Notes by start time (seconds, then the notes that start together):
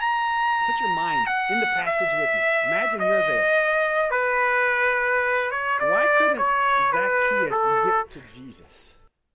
0.00 A#5
1.26 F#5
1.85 E5
2.99 D#5
4.10 B4
5.51 C#5
5.79 D5
6.37 C#5
6.92 B4
7.50 A4